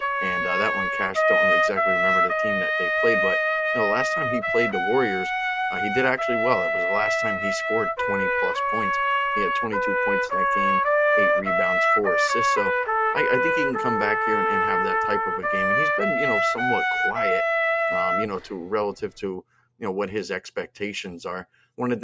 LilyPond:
\new Staff \with { instrumentName = "trumpet" } { \time 4/4 \tempo 4 = 105 cis''2 dis''4 e''4 | dis''2.~ dis''8. e''16~ | e''16 fis''2~ fis''8 e''4~ e''16~ | e''2 b'4 cis''4~ |
cis''4 b'4 cis''4 d''4 | e''4 d''8 cis''8 b'8 a'8 b'4 | a'2. d''4 | e''4 fis''4 e''2 | }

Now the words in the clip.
and uh, that one Cash don't exactly remember the team that they played, but you know, the last time he played the Warriors, uh, he did actually well. It was the last time he scored 20 plus points. He had 22 points in that game, eight rebounds, four assists. So I, I think he can come back here and, and, have that type of a game. And he's been, you know, somewhat quiet, um, you know, to relative to you know what his expectations are one of the